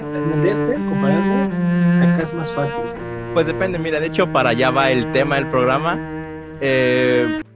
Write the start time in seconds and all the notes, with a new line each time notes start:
0.00 D3
0.75 G3
1.49 F3
2.21 A#3
2.99 A#2
3.72 D#3
6.67 D#4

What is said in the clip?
en el DF, comparando, acá es más fácil. Pues depende, mira, de hecho para allá va el tema del programa. Eh,